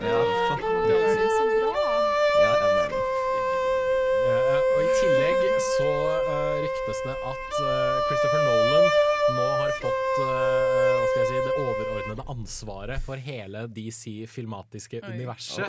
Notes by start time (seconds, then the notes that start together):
0.00 A#4
0.61 A4
1.74 D5
2.90 C5
7.50 D5
9.81 C5